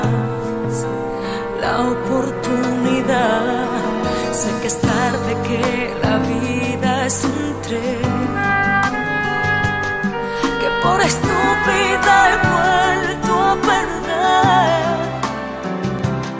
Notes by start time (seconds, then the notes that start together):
0.00 A#4
8.34 G4
8.91 G#4
10.12 A#4
11.26 G#4
11.89 F#4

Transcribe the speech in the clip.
la oportunidad. Sé que es tarde, que la vida es un tren que por estúpida he vuelto a perder.